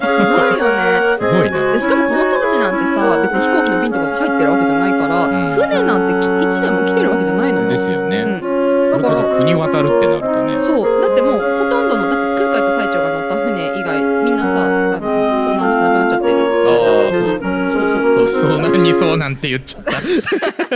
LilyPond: <<
  \new Staff \with { instrumentName = "clarinet" } { \time 4/4 \tempo 4 = 100 f''4 fis''4 gis''2~ | gis''4 fis''4. f''4.~ | f''4. fis''2~ fis''8~ | fis''2 gis''2~ |
gis''2. f''4~ | f''1 | fis''4 dis''4 f''4 cis''4 | c''4 ais'2 gis'4 | }
  \new Staff \with { instrumentName = "horn" } { \time 4/4 cis''2 dis''8 c''8 cis''4~ | cis''4. gis'2~ gis'8~ | gis'4. a'4. ais'4~ | ais'2 cis''4 dis''4 |
cis''4 dis''8 cis''8 c''4 cis''4~ | cis''2. gis'4 | ais'4 gis'8 fis'8 f'4. ais'8~ | ais'8 a'8 ais'8 gis'8 fis'4 f'4 | }
  \new Staff \with { instrumentName = "clarinet" } { \time 4/4 gis'4 ais'4 gis'8 fis'8 e'8 fis'8 | gis'8 e'4 dis'4 cis'4.~ | cis'1~ | cis'2 f'4 fis'4 |
f'4 dis'4 gis'2~ | gis'2. cis'4~ | cis'4 c'2 cis'8 f'8 | fis'8 f'16 dis'16 cis'4. dis'8 f'4 | }
  \new Staff \with { instrumentName = "bassoon" } { \time 4/4 cis'8 c'8 ais4 c'8 gis8 cis'8 dis'8 | e'8 cis'8 ais8 c'4 cis'4.~ | cis'8 cis4 fis2~ fis8~ | fis2 cis'4. c'8 |
cis'8 ais8 c'4 ais8 gis8 cis'4~ | cis'1 | fis4 gis4 a4 ais4 | dis8 f8 fis8 gis8 ais8 c'8 cis'4 | }
>>